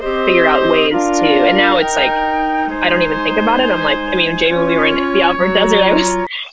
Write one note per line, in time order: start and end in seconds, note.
0.00 0.91 C4
0.00 0.89 G4
0.00 0.89 C5
0.00 0.90 D#5
0.89 1.80 D4
0.89 1.79 F4
0.89 2.68 A#4
0.89 1.80 F5
1.80 2.66 D#4
1.80 4.47 D#4
1.80 2.69 G5
2.66 4.46 G#3
2.66 4.49 C5
2.66 5.37 G#5
4.47 5.37 C#4
4.47 5.36 F4
4.47 6.27 C#5
5.37 6.27 F#3
5.37 5.82 F#4
5.37 6.27 A#5
5.82 6.27 F4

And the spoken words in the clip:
figure out ways to and now it's like I don't even think about it. I'm like, I mean, Jamie, when we were in the Alvord Desert, I was,